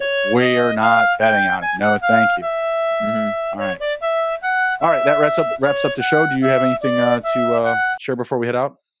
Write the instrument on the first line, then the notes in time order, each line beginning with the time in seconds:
clarinet
0.00 C#5
0.39 D#5
0.81 F5
1.19 G5
1.60 G#5
1.80 F#5
2.00 F5
2.41 E5
3.58 C#5
3.79 D5
4.00 E5
4.41 F#5
4.79 E5
5.61 C#5
5.99 F#5
6.41 E5
6.80 D5
7.23 E5
7.63 F#5